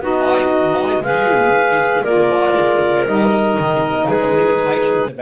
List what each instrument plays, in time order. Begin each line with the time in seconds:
0.00 double bass B3, saxophone D#4, clarinet F#4 D#5
1.00 double bass G#3, saxophone G#4, clarinet B4 F5
2.03 double bass A#3, saxophone F4, clarinet A#4 D5
2.55 double bass G#3
3.05 double bass G3, saxophone D#4, clarinet D#5
3.58 double bass D#3
4.07 double bass G#3, clarinet G#4 B4